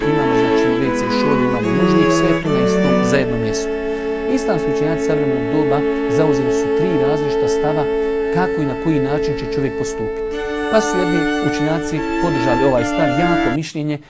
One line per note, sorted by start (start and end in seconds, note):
0.00 0.81 A3
0.00 0.80 C#4
0.00 1.19 E4
0.00 0.80 A4
0.80 1.63 G#3
0.80 1.61 B3
0.80 1.63 B4
1.19 1.58 F#4
1.58 2.03 F#3
1.58 2.44 E4
1.58 2.40 G#4
1.58 2.44 C#5
2.05 2.41 E3
2.41 3.22 F#3
2.41 2.83 A3
2.41 13.56 A4
2.41 3.23 D5
2.83 3.24 B3
3.23 10.33 A3
3.23 10.30 C#4
3.23 10.33 E5
10.30 11.93 D4
10.30 11.95 D4
10.30 11.95 F#5
11.95 12.76 C#4
11.95 12.76 E4
11.95 12.77 A5
12.76 13.17 D4
12.76 13.56 D4
12.76 13.56 F5
13.18 13.56 E4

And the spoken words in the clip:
imamo znači WC šolju, imamo nužnik, sve je to na istom zajednom mjestu. Islamski učenjaci savremenog doba zauzeli su tri različita stava kako i na koji način će čovjek postupiti. Pa su jedni učenjaci podržali ovaj stav, jako mišljenje